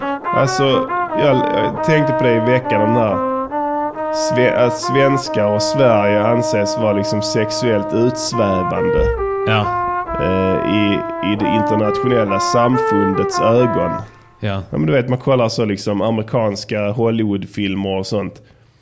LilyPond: \new Staff \with { instrumentName = "trombone" } { \time 4/4 \tempo 4 = 137 cis'8 f'8 fis'8 c'8 f'8 dis'8 d'4 | dis'2 d'4 c'4 | d'4 dis'2 f'4 | dis'1~ |
dis'2. f'4 | ais'4 g'4 f'4 e'4~ | e'2 d'4 g'4 | f'4 a'4 g'8 f'8 e'4 | }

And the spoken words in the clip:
Alltså, jag, jag tänkte på det i veckan om den här. Att svenskar och Sverige anses vara liksom sexuellt utsvävande Ja. eh, i, i det internationella samfundets ögon. Ja. Ja, men du vet, man kollar så liksom amerikanska Hollywoodfilmer och sånt.